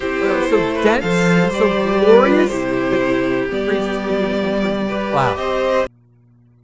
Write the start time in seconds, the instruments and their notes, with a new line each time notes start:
0.00 cello C4, viola E4, violin G4 C5
0.24 cello B3
0.50 cello A3, violin A4
0.73 violin B4
1.00 cello F3, viola A4, violin C5 F5
1.48 cello G3, viola G4, violin D5
2.01 violin B4
2.24 viola F4
2.46 cello C3, viola E4, violin G4 C5
3.49 cello G3, viola B3, violin D5
4.88 viola G4, violin B4
5.35 cello C4, violin C5 D#5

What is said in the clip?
uh, so dense and so glorious that the priests couldn't even enter into the cloud.